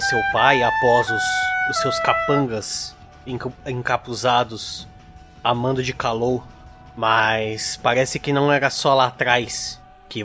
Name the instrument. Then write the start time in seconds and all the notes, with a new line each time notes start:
trumpet
0.00 G5
0.36 A5
1.06 F#5
1.74 E5
2.44 F#5